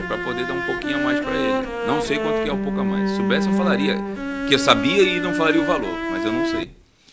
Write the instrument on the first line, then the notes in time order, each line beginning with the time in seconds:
cello
0.00 F4
0.82 D4
1.23 C4
1.64 A#3
2.06 A3
2.50 G3
4.16 C#4
4.99 D4
5.83 E4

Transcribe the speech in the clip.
para poder dar um pouquinho a mais para ele. Não sei quanto que é o pouco a mais. Se soubesse, eu falaria que eu sabia e não falaria o valor, mas eu não sei.